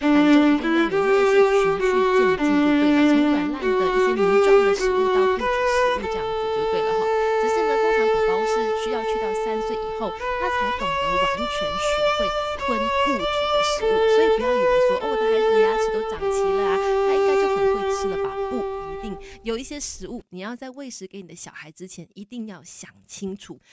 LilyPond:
\new Staff \with { instrumentName = "violin" } { \time 4/4 \tempo 4 = 100 d'4 e'8 g'4. fis'4 | d'2 fis'4 g'4 | fis'4 b'4 a'2~ | a'1~ |
a'4 b'4 cis''4 d''4~ | d''4 cis''4 d''4 a'4 | b'4 a'2 g'4~ | g'1 | }